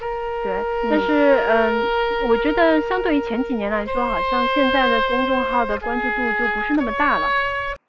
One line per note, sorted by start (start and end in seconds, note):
0.00 3.86 A#4
3.86 5.79 C5
5.81 6.77 G#4
6.79 7.76 C#5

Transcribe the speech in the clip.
对，但嗯是嗯，我觉得相对于前几年来说，好像现在的公众号的关注度就不是那么大了。